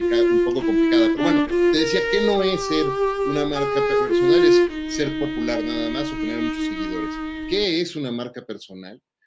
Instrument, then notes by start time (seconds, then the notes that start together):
viola
0.00 F4
0.61 E4
1.17 D4
1.50 F4
1.76 A#4
2.35 G4
3.54 G#4
4.09 F4
4.68 D#4